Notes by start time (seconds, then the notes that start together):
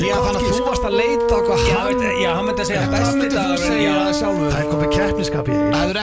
0.00 B3
0.89 A#3
1.81 B3
2.72 C#4
3.62 D4
4.55 D3
5.45 D4